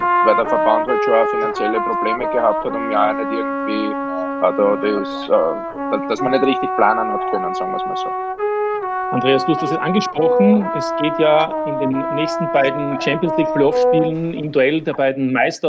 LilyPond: \new Staff \with { instrumentName = "trombone" } { \time 4/4 \tempo 4 = 136 f'4 dis'4 gis'4. fis'8 | f'4 dis'4 cis'2~ | cis'1 | e'4 cis'4 fis'2~ |
fis'2. gis'4 | fis'2. b4 | e'2 dis'4 e'4~ | e'2 dis'4 b4 | }